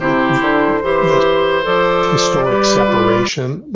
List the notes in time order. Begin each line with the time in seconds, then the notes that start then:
0.00 C3 E4 G4 C5
0.41 D3
0.82 E3 G4 C5
1.62 F3 A4 D5
2.45 G3 G4 B4
2.87 F4